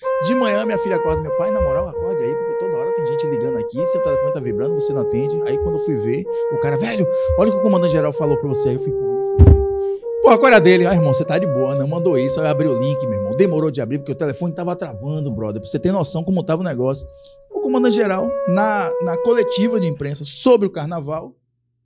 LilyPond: \new Staff \with { instrumentName = "horn" } { \time 4/4 \tempo 4 = 96 c''4 ais'4 c''4 ais'4~ | ais'2 c''4 gis'4~ | gis'2 ais'4 c''4~ | c''4 ais'8 gis'8 g'2 |
ais'4. c''8 cis''4 c''4~ | c''2 cis''2~ | cis''1 | gis'4 cis''4 b'2 | }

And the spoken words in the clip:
De manhã, minha filha acorda, meu pai, na moral, acorde aí, porque toda hora tem gente ligando aqui, seu telefone tá vibrando, você não atende. Aí quando eu fui ver, o cara, velho, olha o que o comandante geral falou pra você. Aí eu fui, porra, me fudi. Porra, qual era dele? Ah, irmão, você tá de boa, não mandou isso. Aí eu abri o link, meu irmão. Demorou de abrir, porque o telefone tava travando, brother. Pra você ter noção como tava o negócio. O comandante geral, na, na coletiva de imprensa sobre o carnaval,